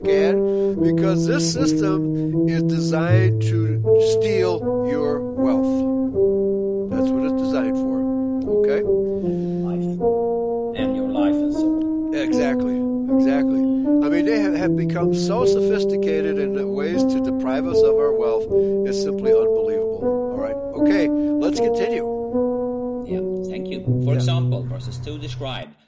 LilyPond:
\new Staff \with { instrumentName = "tuba" } { \time 4/4 \tempo 4 = 78 g4 e4 dis4 e4 | a,4 a4 b4 c'4 | g4 c'2 gis8 g8 | f4 ais4 c'8 d'8 dis'4 |
b4 c'4 d'4 e8 f8 | g2 c'4 a4 | g4 a4 b8 cis'8 d'4 | ais4 b4 fis4 b,4 | }